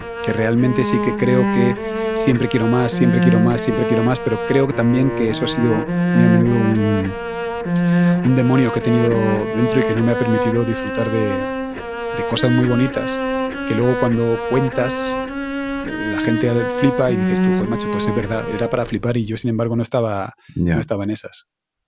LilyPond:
\new Staff \with { instrumentName = "cello" } { \time 4/4 \tempo 4 = 102 ais4 gis4 g4 a4 | ais4 f4 a4 ais4 | ais,4 dis4 f4 g8 a8 | ais4 f4 ais4 a8 g8 |
a4 b4 c'2 | ais4 dis'8 cis'8 c'4 cis'8 b8 | ais4 c'4 cis'4 dis'4 | b4 fis4 gis4 ais4 | }